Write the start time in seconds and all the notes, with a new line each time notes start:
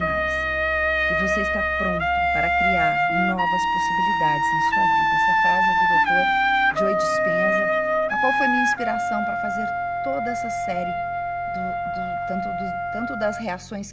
0.00 D#5
1.99 F5
3.37 A#5
4.71 A5
6.05 G5
6.75 D#5
8.09 G#5
8.76 F5